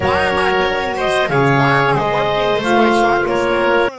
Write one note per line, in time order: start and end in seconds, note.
0.00 1.29 F#3
0.00 1.28 F#4
0.00 0.96 A#4
0.00 0.96 C#5
0.96 1.29 C5
0.96 1.29 D#5
1.29 1.95 C#3
1.29 2.59 G#4
1.29 1.95 C#5
1.29 1.94 F5
1.95 2.59 G#3
1.95 3.25 C5
1.95 2.62 D#5
2.59 3.24 A3
2.59 3.89 F4
2.59 3.27 F5
3.26 3.89 A#3
3.26 3.89 A#4
3.26 3.89 C#5